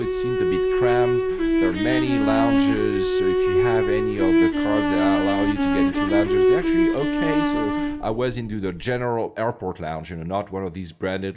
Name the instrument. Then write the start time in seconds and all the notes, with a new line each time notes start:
viola
0.00 F#4
1.38 E4
1.74 D#4
2.05 C#4
2.76 F#4
4.18 E4
4.53 D4
5.56 C#4
5.94 D4
6.09 E4
6.25 F#4
6.62 E4
6.98 D4